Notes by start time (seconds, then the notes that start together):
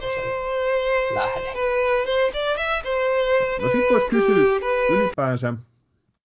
0.00 C5
1.54 B4
2.05 C5
2.33 D5
2.57 E5
2.83 C5
3.59 B4
4.12 G4
4.61 B4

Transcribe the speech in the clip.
on sen lähde. No sit voisi kysyä ylipäänsä,